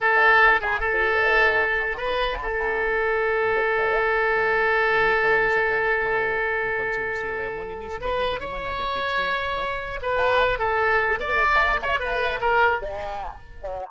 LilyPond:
\new Staff \with { instrumentName = "oboe" } { \time 4/4 \tempo 4 = 150 a'4. gis'8 a'2~ | a'4 b'4 a'2~ | a'1~ | a'1~ |
a'1 | b'4 cis''2.~ | cis''4 b'4. a'4. | d''4. cis''8 b'4 ais'4 | }